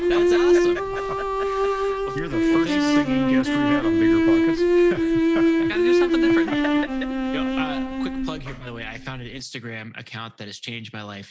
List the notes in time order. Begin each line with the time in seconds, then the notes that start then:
0.00 F4
0.76 G4
2.32 E4
2.67 D4
3.04 C4
3.45 D4
3.81 E4
4.57 F4
4.96 E4
5.74 F4
6.09 E4
6.48 D4
6.86 C4